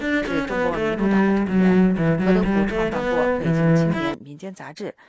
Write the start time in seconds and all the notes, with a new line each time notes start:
0.00 D4
0.26 C#4
0.49 B3
0.75 A3
0.98 G3
1.47 F#3
1.97 E3
2.18 F#3
2.44 G3
2.69 A3
2.92 B3
3.44 E3
3.93 E4